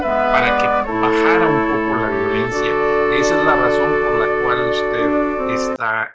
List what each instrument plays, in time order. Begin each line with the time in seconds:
0.00 bassoon G#3, clarinet B3, oboe B4, flute E5
0.45 flute D5
0.84 bassoon A3, clarinet E4, oboe A4, flute C#5
1.68 bassoon A2
2.07 clarinet G4
2.49 bassoon D3, clarinet F#4, flute D5
4.98 bassoon D4
5.37 bassoon C4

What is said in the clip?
para que bajara un poco la violencia. Esa es la razón por la cual usted está